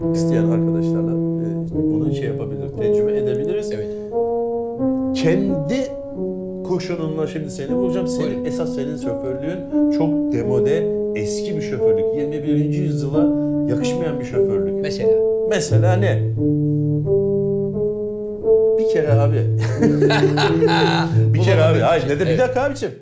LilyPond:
\new Staff \with { instrumentName = "tuba" } { \time 4/4 \tempo 4 = 88 e2~ e8 dis8 cis4 | gis2 ais4 c'4 | cis'4 fis2~ fis16 b8.~ | b4~ b16 cis'4 d'4 gis8.~ |
gis4~ gis16 a4 d4 d'8.~ | d'16 b8. g4 a4 a,4 | d4 g4 gis4 a4 | a,4 d4 e4 a,4 | }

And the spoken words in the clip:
İsteyen arkadaşlarla e, bunu şey yapabilir, tecrübe edebiliriz. Evet. Kendi kurşununla şimdi seni vuracağım. Senin Buyurun. esas senin şoförlüğün çok demode, eski bir şoförlük. 21. yüzyıla yakışmayan bir şoförlük. Mesela. Mesela ne? Bir kere abi. bir kere abi. Hayır ne de bir dakika abiciğim.